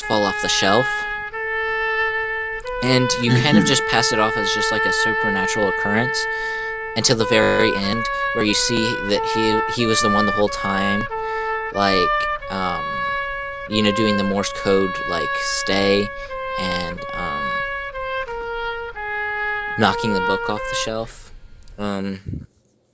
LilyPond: \new Staff \with { instrumentName = "oboe" } { \time 4/4 \tempo 4 = 92 gis'2 a'2 | b'4 a'2.~ | a'2. b'4 | cis''4 b'4 a'4 d''4 |
cis''4 a'4 d''4 cis''4~ | cis''4 c''4 cis''2~ | cis''4 c''4 cis''4. c''8 | ais'4 gis'4. ais'4 c''8 | }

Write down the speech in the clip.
fall off the shelf, and you kind of Mhm. just pass it off as just like a supernatural occurrence until the very end, where you see that he he was the one the whole time, like um, you know, doing the Morse code like stay and um, knocking the book off the shelf. Um,